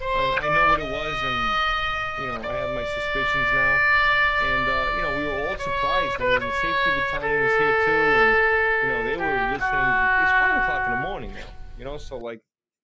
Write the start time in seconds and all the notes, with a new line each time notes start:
0.00 C5
0.41 D5
0.79 D#5
2.42 D5
5.58 C#5
6.19 B4
6.40 C#5
7.21 A4
9.18 G4
9.59 F#4